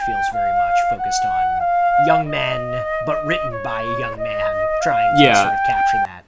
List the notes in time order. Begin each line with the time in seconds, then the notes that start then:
0.00 G5
0.32 F5
0.96 F#5
1.60 F5
2.25 D#5
3.51 C#5
4.17 D#5
4.81 F5
5.42 G5